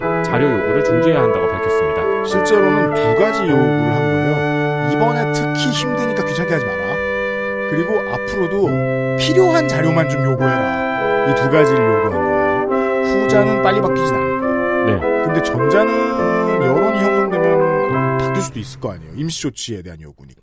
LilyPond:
<<
  \new Staff \with { instrumentName = "trumpet" } { \time 4/4 \tempo 4 = 104 b'2 cis''2 | d''4 e''4 fis''2~ | fis''2 d''2~ | d''2. e''4~ |
e''2 g''2 | c''4 d''4 e''2 | c''4 d''4 e''8 d''8 c''4 | d''8 e''16 f''16 e''4 d''8 c''4. | }
  \new Staff \with { instrumentName = "horn" } { \time 4/4 gis'8 a'8 b'4. a'4.~ | a'1~ | a'2 b'2~ | b'2. c''4~ |
c''2. b'4 | a'4 g'2.~ | g'4 f'4 e'2 | a'4 g'2. | }
  \new Staff \with { instrumentName = "trombone" } { \time 4/4 e'1 | d'4. cis'8 d'2~ | d'2. g'4~ | g'1~ |
g'2 e'2~ | e'4 d'4 c'2~ | c'2 b4 c'4~ | c'2 b4 e'4 | }
  \new Staff \with { instrumentName = "tuba" } { \time 4/4 e8 fis8 gis8 e8 a4. g8 | fis8 d8 a4 d2~ | d2 g2~ | g2. c4~ |
c2 c'4 gis4 | a4 b4 c'4 c4 | c'2 gis4 a4 | f4 g2 c4 | }
>>